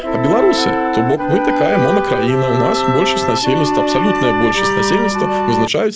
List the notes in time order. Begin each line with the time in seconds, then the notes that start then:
0.00 C4 E4 A4 E5
0.57 F#5
1.15 B3 D4 B4 G5
1.70 G4
2.26 C4 E5 A5
3.41 D4 F#4 D5
4.52 G3 G4 A#5
5.10 F#4 A5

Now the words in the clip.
А беларусы то бок мы такая монакраіна у нас большасць насельніцтва абсалютная большасць насельніцтва вызначаюць